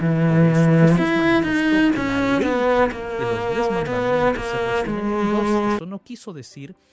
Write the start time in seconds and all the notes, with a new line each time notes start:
0.00 E3
0.97 E4
1.43 D#4
1.96 C#4
2.41 B3
2.91 A#3
3.86 B3
4.36 A#3
4.87 G#3